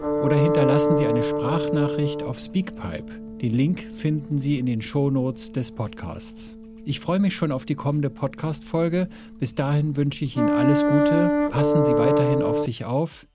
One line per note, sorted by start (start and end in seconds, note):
0.00 2.30 D3
2.30 10.34 A3
10.34 11.49 D4
11.53 12.66 D3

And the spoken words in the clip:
oder hinterlassen Sie eine Sprachnachricht auf Speakpipe. Den Link finden Sie in den Shownotes des Podcasts. Ich freue mich schon auf die kommende Podcast-Folge. Bis dahin wünsche ich Ihnen alles Gute. Passen Sie weiterhin auf sich auf.